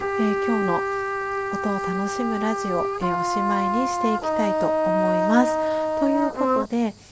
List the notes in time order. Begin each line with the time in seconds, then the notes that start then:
0.00 G4
3.01 F4
4.22 D#4
6.35 C4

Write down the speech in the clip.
えー、今日の音を楽しむラジオ、えおしまいにしていきたいと思います。ということで、